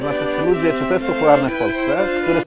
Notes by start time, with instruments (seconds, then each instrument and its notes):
0.00 cello B3, viola D4, violin G4 D5
0.49 cello C4, viola C4, violin E5
0.98 cello A3, violin C5 F5
1.26 viola D4
1.45 viola E4, cello E4, violin B4 G5
1.72 violin C5
1.96 cello D4, viola F4, violin F5
2.21 violin B4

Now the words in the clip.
znaczy, czy ludzie, czy to jest popularne w Polsce? Które z